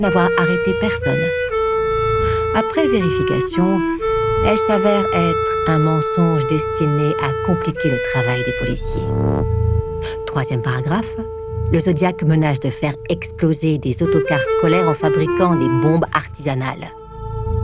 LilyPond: \new Staff \with { instrumentName = "clarinet" } { \time 4/4 \tempo 4 = 120 ais'2 b'4 a'4~ | a'4. g'8 fis'4 e'4 | a'1~ | a'2.~ a'8 b'8~ |
b'4. a'2~ a'8~ | a'1~ | a'1 | g'8 c''8 a'4 g'8 f'8 e'4 | }